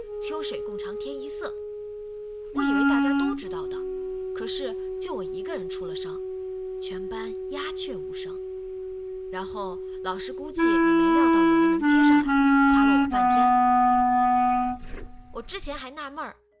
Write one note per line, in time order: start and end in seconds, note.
0.00 2.53 G#4
2.53 3.37 C#4
3.37 10.55 F#4
10.55 11.80 E4
11.80 12.22 D4
12.24 13.09 C#4
13.09 14.78 B3